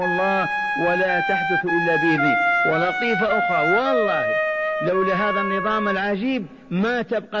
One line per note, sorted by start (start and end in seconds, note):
0.00 1.07 G#5
1.07 1.62 G5
1.66 2.17 G#5
2.17 2.71 F5
2.71 3.26 F#5
3.29 3.84 F5
3.84 4.91 D#5
4.91 6.02 C#5